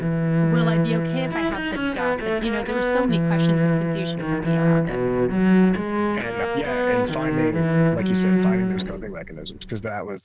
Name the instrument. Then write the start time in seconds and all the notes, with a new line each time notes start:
cello
0.00 E3
1.31 E4
1.54 D#4
1.75 C#4
1.96 B3
2.20 A3
2.43 A#3
2.66 B3
3.08 E3
4.20 D#3
4.43 E3
4.89 B2
5.29 F#3
5.76 G#3
6.21 A#3
6.64 B3
7.08 D#3
7.53 E3
7.98 F#3